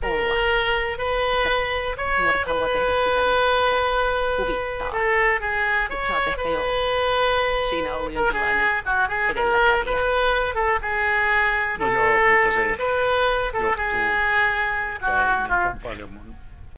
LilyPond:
\new Staff \with { instrumentName = "oboe" } { \time 4/4 \tempo 4 = 122 ais'2 b'2 | cis''4 b'2.~ | b'2 a'4 gis'4 | cis''4 b'2.~ |
b'8 ais'8 gis'4 fis'8 gis'8 ais'4 | b'4. a'8 gis'2 | a'2 b'4. a'8 | gis'2~ gis'8 fis'4 f'8 | }